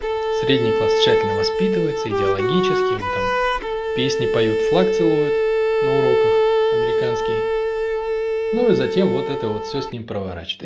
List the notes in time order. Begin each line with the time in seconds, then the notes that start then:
0.01 A4
2.09 G4
2.38 F#4
3.00 B4
3.62 A4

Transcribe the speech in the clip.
Средний класс тщательно воспитывается идеологически, он там песни поет, флаг целует на уроках американский. Ну и затем вот это вот все с ним проворачивает.